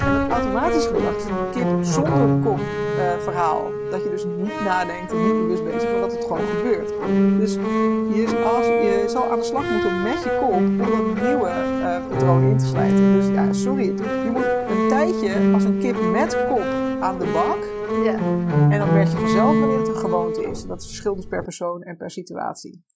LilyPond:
\new Staff \with { instrumentName = "double bass" } { \time 4/4 \tempo 4 = 94 cis'8 c'8 ais8 gis8 fis8 f8 dis16 cis8. | gis2. dis'4 | a4 ais4 gis4 g4 | a4 ais2 f'4 |
b8 g8 a8 b8 c'4 c4 | g2 c'8 b8 a4 | g4 a8 b8 c'4 gis4 | a8 f8 d8 e8 a2 | }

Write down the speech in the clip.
En dat automatisch gedrag is het kip zonder kop uh, verhaal. Dat je dus niet nadenkt en niet bewust bezig, maar dat het gewoon gebeurt. Dus je, als, je zal aan de slag moeten met je kop om dat nieuwe uh, patroon in te slijten. Dus ja, sorry. Je moet een tijdje als een kip met kop aan de bak. Ja. En dan merk je vanzelf wanneer het een gewoonte is. Dat verschilt dus per persoon en per situatie.